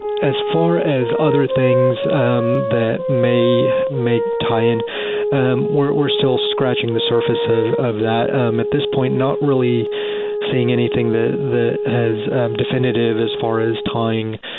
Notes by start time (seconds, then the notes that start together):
0.00 G#4
0.97 A#4
1.48 C5
1.94 C#5
2.95 C5
3.92 A#4
4.91 G#4
6.87 A#4
7.87 G#4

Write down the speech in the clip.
as far as other things um, that may may tie in, um, we're we're still scratching the surface of, of that. Um, at this point, not really seeing anything that that has um, definitive as far as tying